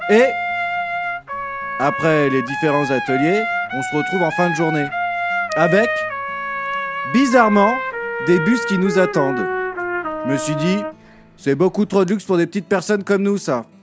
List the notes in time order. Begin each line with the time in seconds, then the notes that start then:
0.00 F5
1.28 C#5
2.47 G#5
3.07 F5
3.69 F#5
4.29 G#5
4.59 F#5
4.91 F5
5.49 D#5
6.10 C#5
7.31 C5
7.92 A#4
8.84 G#4
9.13 F#4
9.76 F4
10.04 D#4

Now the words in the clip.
Et après les différents ateliers, on se retrouve en fin de journée. Avec, bizarrement, des bus qui nous attendent. Je me suis dit, c'est beaucoup trop de luxe pour des petites personnes comme nous, ça.